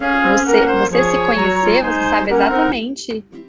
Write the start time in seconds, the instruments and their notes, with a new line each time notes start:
0.00 bassoon C#4, clarinet C#4, oboe G#4, flute F5
0.22 bassoon C4
0.43 bassoon A#3, oboe A#4, flute F#5
0.67 oboe C5
0.90 bassoon F3, clarinet G#4, oboe C#5, flute G#5
1.35 bassoon F#3, clarinet F#4, flute A#5
1.61 clarinet F4
1.80 bassoon G#3, clarinet D#4, oboe C5, flute G#5
2.28 bassoon A#3, clarinet C#4, oboe A#4, flute F#5
2.48 bassoon C4, clarinet D#4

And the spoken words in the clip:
você, você se conhecer, você sabe exatamente